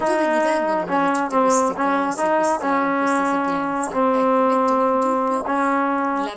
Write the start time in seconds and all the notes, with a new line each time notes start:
0.00 D#4
0.87 C#4
1.30 C4
1.76 C#4
2.17 D#4
2.61 C#4
3.92 C4
5.46 C#4